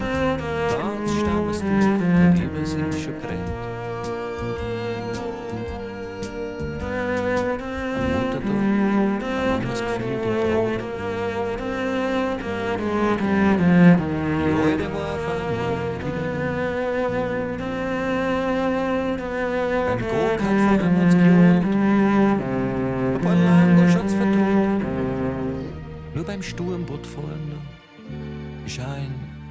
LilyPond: \new Staff \with { instrumentName = "cello" } { \time 4/4 \tempo 4 = 75 c'8 ais8 gis4 g8 f8 dis4 | ais1~ | ais8 b4 c'4 g4 c'8 | ais8 a4 ais4 c'4 ais8 |
gis8 g8 f8 dis4 ais4. | b2 c'2 | b4 a8 g8 f4 g4 | c4 f4 g4 c4 | }